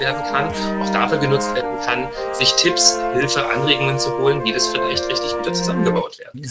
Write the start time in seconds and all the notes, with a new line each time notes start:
0.00 A#3 D4 A#4 F5
0.28 G#3
0.52 G3 D#4 D#5
0.80 F5
1.07 G#3 C5
1.57 A#3 D4 A#4
2.12 G4 C5 D#5
2.66 A3 F4 F5
3.20 A#3 A#4 D5
4.39 A3 C5
4.93 A#3 D5
5.19 A#4
5.46 F3 C5
5.75 A4
5.87 D#4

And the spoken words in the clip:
werden kann, auch dafür genutzt werden kann, sich Tipps, Hilfe, Anregungen zu holen, wie das vielleicht richtig wieder zusammengebaut werden kann.